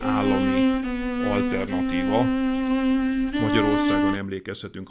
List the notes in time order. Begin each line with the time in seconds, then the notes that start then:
0.02 C4
0.83 B3
1.69 C4
3.33 D4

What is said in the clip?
állami alternatíva. Magyarországon emlékezhetünk